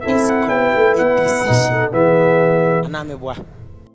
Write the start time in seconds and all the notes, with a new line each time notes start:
0.00 C4 E4 A4 E5
0.28 F#5
0.48 B3 B4 G5
0.75 A3
0.97 B3 F#5
1.46 B2 D#4
1.71 A4
1.91 E3 B3 G#4 E5